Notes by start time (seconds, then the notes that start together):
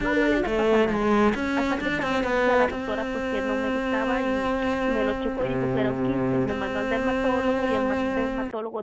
0.00 D4
0.46 A3
0.88 G#3
1.34 C#4
1.80 D4
2.01 C4
2.23 B3
2.70 C4
5.41 C3
6.48 C4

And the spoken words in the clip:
no duele no pasa nada. Hasta que esta vez le dije a la doctora pues que no me gustaba y me lo checó y dijo que era un quiste. Me mandó al dermatólogo y el dermatólogo